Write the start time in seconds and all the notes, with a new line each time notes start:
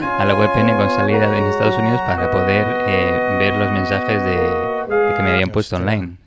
0.00 C#4 F4 C#5 G#5
0.58 B3
1.09 A#3 F#4 A#5
1.35 G#3
1.62 F#3
2.17 B3 B4 D#5
4.34 A#3
4.87 G#3 G#4 F5